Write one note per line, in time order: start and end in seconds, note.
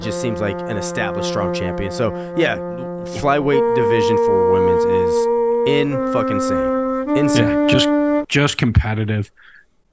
0.00 3.50 F3
3.50 5.85 A#3
5.89 7.05 C4
7.05 8.23 D4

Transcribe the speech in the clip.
just seems like an established strong champion. So yeah, flyweight division for women's is in fucking insane, insane. Yeah, just just competitive.